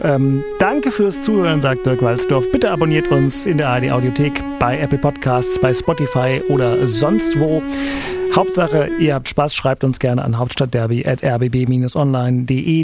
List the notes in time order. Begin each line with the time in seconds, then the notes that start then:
0.00 G#4
1.11 C#4
1.66 F#4
2.74 F4
3.31 C#4
5.27 F#4
5.83 B4
6.38 F#4
6.92 E4
7.47 C#4
8.04 F#4
8.62 G#4
8.86 E4